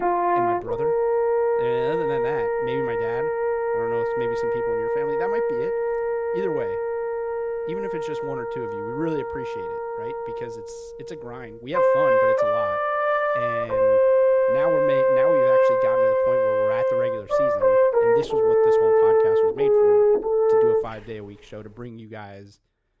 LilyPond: \new Staff \with { instrumentName = "horn" } { \time 4/4 \tempo 4 = 92 f'4 ais'2.~ | ais'1~ | ais'1~ | ais'1~ |
ais'2 c''4 d''4~ | d''4 c''2.~ | c''2~ c''8 d''8 c''8 ais'8 | a'2 gis'4 a'4 | }